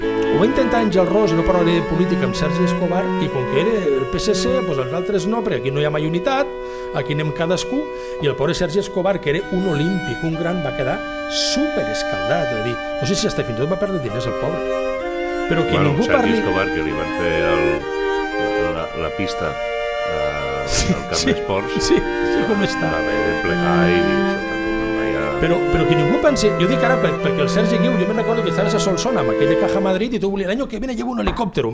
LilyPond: <<
  \new Staff \with { instrumentName = "violin" } { \time 4/4 \tempo 4 = 64 a'8 b'8 cis''2.~ | cis''4 dis''2.~ | dis''2 fis''4 g''4~ | g''2. dis''4 |
f''4 g''4 gis''4 g''4 | f''2. g''4~ | g''2. f''4 | e''4 d''4 e''4 c''4 | }
  \new Staff \with { instrumentName = "violin" } { \time 4/4 e'4 a'4. b'8 ais'8 b'8 | cis''4. b'2~ b'8~ | b'2. d''4~ | d''2. c''4~ |
c''8 ais'4. c''4 ais'8 c''8 | d''2. ais'4 | c''4 d''4 c''4. b'8 | c''4 b'2 a'4 | }
  \new Staff \with { instrumentName = "viola" } { \time 4/4 cis'8 d'8 e'4 fis'2~ | fis'1~ | fis'2 dis'4 d'4~ | d'2. g'4 |
f'4 dis'8 d'16 dis'8. f'8 g'8 gis'8 | ais'2~ ais'8 gis'8 g'8 f'8 | dis'4 f'4 e'4 f'4 | g'2 gis'4 e'4 | }
  \new Staff \with { instrumentName = "cello" } { \time 4/4 a,4 a8 gis8 fis8 f8 fis8 gis8 | ais8 fis8 b2.~ | b1~ | b2. c'4 |
d'4 dis'4 c'8 d'8 dis'4 | ais2. dis'8 d'8 | c'8 a8 f8 g8 a4 d4 | e4 f4 e4 a4 | }
>>